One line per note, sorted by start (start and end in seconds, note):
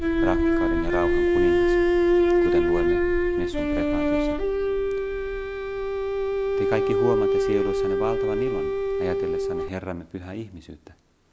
0.00 0.88 E4
0.88 3.53 F4
3.53 4.39 D4
4.39 9.68 G4